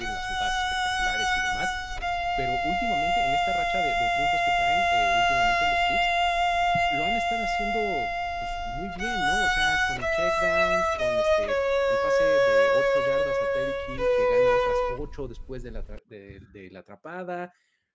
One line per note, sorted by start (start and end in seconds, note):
0.00 2.00 F#5
2.00 8.98 F5
8.98 9.98 F#5
10.01 10.97 E5
10.97 11.47 D#5
11.47 13.97 C#5
13.97 14.97 B4